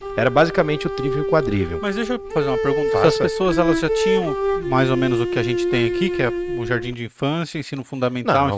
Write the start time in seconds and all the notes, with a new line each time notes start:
0.01 G4
2.29 A4
3.46 E4
3.85 A4
4.24 G4
4.62 F4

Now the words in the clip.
Era basicamente o trivium e o quadrivium. Mas deixa eu fazer uma pergunta. Faça. As pessoas elas já tinham mais ou menos o que a gente tem aqui, que é o jardim de infância, ensino fundamental, Não.